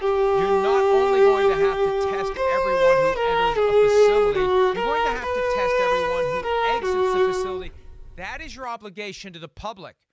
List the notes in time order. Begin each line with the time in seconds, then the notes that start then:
0.00 G4
2.36 C5
3.15 A#4
3.55 G#4
4.35 F#4
4.75 A#4
5.22 B4
6.42 A#4
6.82 F#4